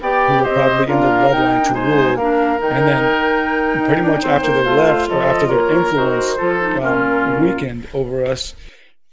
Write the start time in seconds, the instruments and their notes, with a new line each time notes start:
0.00 bassoon B3, clarinet G4, oboe D5, flute G5
0.43 bassoon C4, oboe C5, flute D#5
0.85 bassoon D4, clarinet F4, oboe A#4, flute F5
1.31 clarinet D#4, bassoon D#4, flute G5
1.62 clarinet D4
1.71 bassoon G#3, clarinet D#4, oboe C5, flute G#5
2.15 bassoon A#3, clarinet D4, oboe A#4, flute F5
2.58 bassoon D#3, clarinet D#4, flute G5
3.79 bassoon D#4
4.02 bassoon D4
4.22 bassoon C4, oboe C5
4.41 bassoon A#3
4.64 bassoon A3, clarinet F4, flute F5
5.08 bassoon F3, oboe A4, flute D#5
5.47 bassoon A#3, oboe A#4, flute C#5
5.94 bassoon D#3, clarinet F#4, flute C5
6.37 bassoon F3, clarinet F4, oboe A4
6.59 clarinet D#4
6.79 bassoon A#2, clarinet C#4, oboe F4, flute A#4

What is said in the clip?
who were probably in their bloodline to rule. And then pretty much after they left or after their influence um, weakened over us,